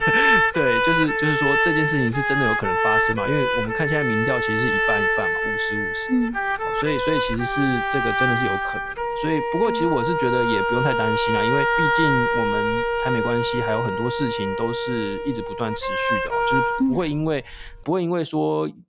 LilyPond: \new Staff \with { instrumentName = "oboe" } { \time 4/4 \tempo 4 = 114 a'4 b'4 a'2 | gis'4 a'4 b'4 a'4~ | a'1 | g'8 a'8 b'4 g'2~ |
g'4 ais'2.~ | ais'1~ | ais'1~ | ais'2 c''4 ais'4 | }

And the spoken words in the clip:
对，就是就是说这件事情是真的有可能发生嘛？因为我们看现在民调其实是一半一半嘛，五十五十。嗯。好，所以所以其实是这个真的是有可能的，所以不过其实我是觉得也不用太担心啦，因为毕竟我们台美关系还有很多事情都是一直不断持续的哦，就是不会因为不会因为说